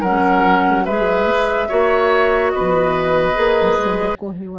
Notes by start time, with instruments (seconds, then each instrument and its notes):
0.00 bassoon F#3, clarinet C#4, oboe A#4, flute F#5
0.84 bassoon G#3, clarinet G#4, oboe B4, flute E5
1.68 bassoon A#3, clarinet F#4, oboe C#5
2.50 bassoon B3, oboe B4, flute D#5
3.33 bassoon A#3, clarinet G#4
3.77 bassoon G#3